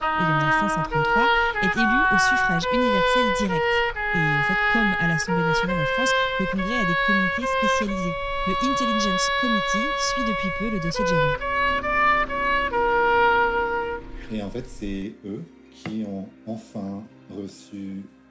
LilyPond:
\new Staff \with { instrumentName = "oboe" } { \time 4/4 \tempo 4 = 137 dis'2 ais'4. gis'8 | fis'2 b'2 | ais'4 gis'2. | ais'4 c''2 cis''4~ |
cis''4 c''4 cis''2~ | cis''1~ | cis''4 b'4 cis''4 d''4 | cis''4 ais'2. | }